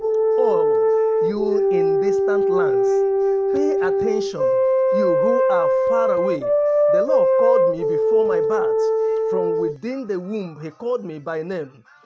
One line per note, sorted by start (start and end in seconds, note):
0.00 1.35 A4
1.36 4.36 G4
4.36 6.38 C5
6.41 7.07 D5
7.07 7.74 C5
7.78 9.76 A4